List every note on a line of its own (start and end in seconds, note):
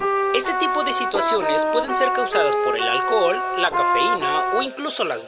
0.00 0.44 G4
0.44 1.14 F#4
1.16 1.40 E4
1.40 1.87 D#4
1.88 2.31 F#4
2.31 2.78 G#4
2.78 3.71 F#4
3.73 4.19 F4
4.20 4.67 F#4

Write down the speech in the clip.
Este tipo de situaciones pueden ser causadas por el alcohol, la cafeína o incluso las